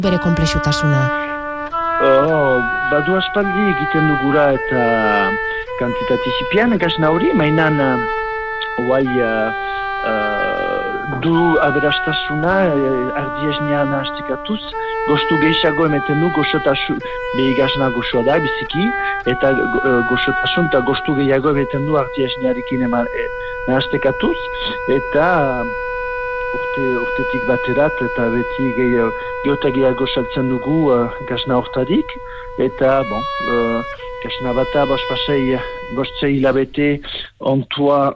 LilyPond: \new Staff \with { instrumentName = "oboe" } { \time 4/4 \tempo 4 = 53 d'4. e'8 fis'4 g'4 | a'4 b'4 a'2 | g'2 fis'4 d'4~ | d'4 a'4 g'4 b'4 |
a'8 g'8 fis'2 b'4~ | b'1~ | b'1~ | b'4 cis''4 b'2 | }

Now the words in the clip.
bere komplexutasuna? Oh, badu aspaldi egiten dugura eta kantitatizipian gazna hori, mainan, uh, Uh, du aberastasuna uh, ardiesnia nahastikatuz, gostu gehiago emeten du goxotasun, behi gazna goxoa da, biziki, eta uh, goxotasun eta gostu gehiago emeten du ardiesniarekin e, nahastikatuz, eta urte, urtetik baterat, eta beti gehiago gehiago saltzen dugu uh, gazna hortadik, eta, bon, uh, gazna bata, bost pasei, bost hilabete ontua